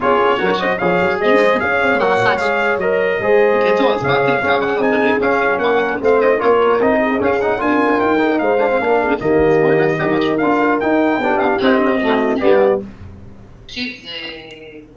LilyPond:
<<
  \new Staff \with { instrumentName = "trumpet" } { \time 4/4 \tempo 4 = 150 cis''4. dis''8 f''4 dis''4 | f''4 fis''4 f''4 dis''4~ | dis''2 f''4. fis''8 | gis''4 f''4 fis''4 f''8 dis''8 |
cis''4 dis''4 f''8 fis''8 gis''4 | g''4 f''2 dis''4~ | dis''2 f''4 g''4~ | g''8 f''8 dis''2 d''4 | }
  \new Staff \with { instrumentName = "horn" } { \time 4/4 gis'4 ais'8 c''8 cis''4 c''4 | cis''1 | c''2 cis''4 gis'4~ | gis'2 ais'4 c''4 |
ais'4. gis'4. ais'4~ | ais'4 c''4 ais'8 gis'8 g'4~ | g'4 ais'2. | g'2 fis'4 g'4 | }
  \new Staff \with { instrumentName = "trombone" } { \time 4/4 f'4 fis'4 gis'2~ | gis'4 fis'4 gis'4 ais'4 | gis'2. cis'4 | dis'4 cis'2 c'4 |
f'4 dis'4 cis'8 dis'8 f'4~ | f'8 dis'4 d'16 c'16 d'4 ais4~ | ais4 g'4 f'4 dis'4 | d'4 c'4 a4 b4 | }
  \new Staff \with { instrumentName = "tuba" } { \time 4/4 cis'4 fis4 f8 fis8 gis4 | cis'8 c'8 ais4 gis4 fis4 | gis2 cis4 cis'4 | c'4 cis'4 ais4 a4 |
ais4 c'4 cis'4 d'4 | dis'4 gis4 ais4 dis4~ | dis4 dis'4 d'4 dis'4 | b4 c'2 g4 | }
>>